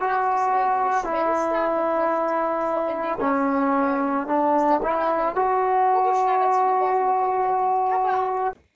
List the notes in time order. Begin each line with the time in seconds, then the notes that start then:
0.00 F#4
1.04 E4
3.19 C#4
4.27 D4
4.82 E4
5.35 F#4